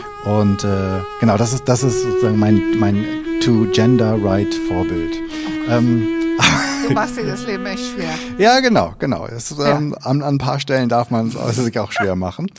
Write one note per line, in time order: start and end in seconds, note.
0.00 1.75 G#4
1.78 2.34 F#4
2.34 2.92 E4
2.94 3.23 D#4
3.24 3.53 E4
3.53 4.11 F#4
4.14 5.30 E4
5.30 5.85 D#4
5.85 6.43 E4
6.43 7.00 C#4
7.00 8.75 B3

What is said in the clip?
und äh, genau, das ist, das ist sozusagen mein, mein to Gender Right Vorbild. Oh ähm, Du machst dir das Leben echt schwer. Ja, genau, genau. Es, ja. ähm, an, an, ein paar Stellen darf man es sich auch schwer machen.